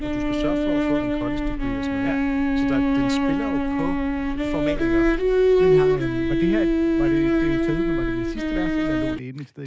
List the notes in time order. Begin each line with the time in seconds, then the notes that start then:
0.00 D4
1.59 C#4
4.37 D4
4.78 E4
5.18 F#4
5.98 E4
8.36 D#4